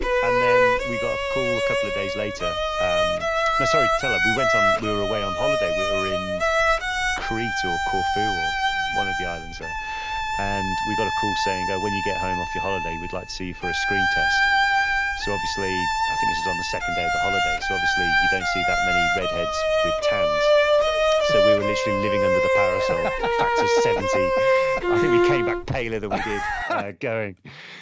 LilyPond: \new Staff \with { instrumentName = "violin" } { \time 4/4 \tempo 4 = 75 b'4 cis''2 dis''4 | e''4 fis''8 e''8 dis''2 | e''8 fis''8 g''2. | a''1~ |
a''4 g''2 a''4~ | a''4 f''4 g''4 f''4 | dis''4 d''4 dis''8 d''8 c''4~ | c''4 ais'4 c''4 f'4 | }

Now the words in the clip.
And then we got a call a couple of days later. Um, no, sorry, tell her. We went on, we were away on holiday. We were in Crete or Corfu or one of the islands there. And we got a call saying, oh, when you get home off your holiday, we'd like to see you for a screen test. So obviously, I think this was on the second day of the holiday. So obviously, you don't see that many redheads with tans. So we were literally living under the parasol, factor 70. I think we came back paler than we did uh, going.